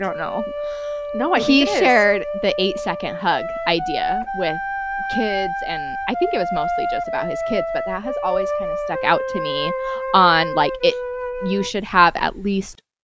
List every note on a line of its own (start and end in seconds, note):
0.00 3.26 D5
3.26 3.73 E5
3.76 4.23 F#5
4.25 6.12 G5
6.12 7.04 F5
7.04 7.98 E5
8.02 8.92 D5
8.92 10.79 C5
10.79 11.72 B4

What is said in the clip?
don't know. No, I he it shared the eight second hug idea with kids and i think it was mostly just about his kids but that has always kind of stuck out to me on like it you should have at least